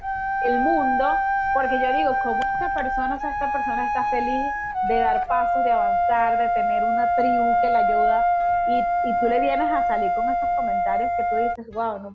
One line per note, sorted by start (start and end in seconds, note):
0.00 3.16 G5
3.16 4.72 G#5
4.72 5.25 F#5
5.27 11.56 F5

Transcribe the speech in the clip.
el mundo, porque yo digo, ¿cómo esta persona, o sea, esta persona está feliz de dar pasos, de avanzar, de tener una tribu que la ayuda y, y, tú le vienes a salir con estos comentarios que tú dices, wow, no